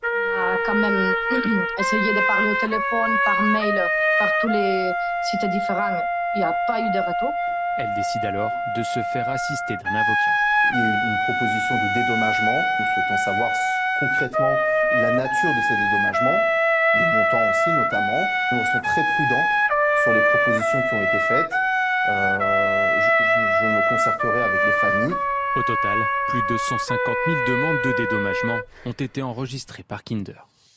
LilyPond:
\new Staff \with { instrumentName = "trumpet" } { \time 4/4 \tempo 4 = 67 ais'2 c''4 cis''4 | dis''4 f''2.~ | f''2. gis''4 | fis''1 |
dis''4 gis''4 e''2 | fis''4 gis''4 d''4 e''4 | fis''4 e''2 d''4 | cis''2 b'2 | }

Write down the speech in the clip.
On a quand même essayé de parler au téléphone, par mail, par tous les sites différents. Il n'y a pas eu de retour. Elle décide alors de se faire assister d'un avocat. Il y a eu une proposition de dédommagement. Nous souhaitons savoir concrètement la nature de ces dédommagements, les montants aussi notamment. Nous restons très prudents sur les propositions qui ont été faites. Euh, je, je, me concerterai avec les familles. Au total, plus de 150 000 demandes de dédommagement ont été enregistrées par Kinder.